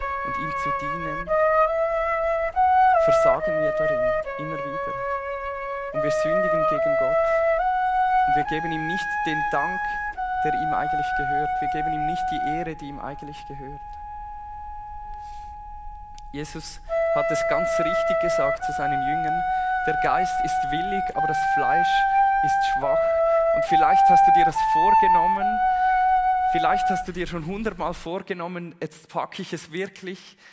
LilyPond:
\new Staff \with { instrumentName = "flute" } { \time 4/4 \tempo 4 = 71 cis''4. dis''8 e''4 fis''8 e''8 | dis''4 cis''2 dis''4 | e''4 fis''4 gis''2 | fis''2. gis''4~ |
gis''1 | e''2 fis''2~ | fis''4 g''2 e''4 | g''4 a''4 fis''2 | }